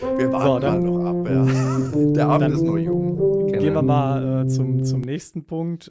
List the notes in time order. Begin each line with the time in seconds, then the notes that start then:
0.01 C4
0.65 F3
1.28 C3
1.91 D3
2.53 E3
2.85 F3
3.18 G3
3.78 C3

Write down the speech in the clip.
Wir warten so, dann, mal noch ab, ja. Der Abend ist noch jung. Genau. Gehen wir mal äh, zum, zum nächsten Punkt.